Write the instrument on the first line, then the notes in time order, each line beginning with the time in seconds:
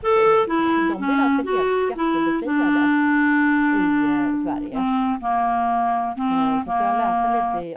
clarinet
0.02 A4
0.47 E4
0.98 C#4
1.43 F#4
1.95 E4
2.43 D4
4.71 C4
5.20 A#3
6.16 C4
6.65 A#3